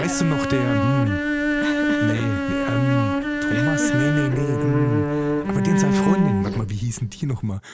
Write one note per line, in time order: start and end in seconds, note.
0.00 1.07 C#4
1.07 2.16 D4
2.18 3.22 C#4
3.22 4.31 D4
4.34 5.43 D3
5.43 6.53 G3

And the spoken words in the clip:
weißt du noch der, hm, nee, nee ähm, Thomas? Nee, nee, nee, hm, aber den sei Freundin, warte mal, wie hießen die nochmal?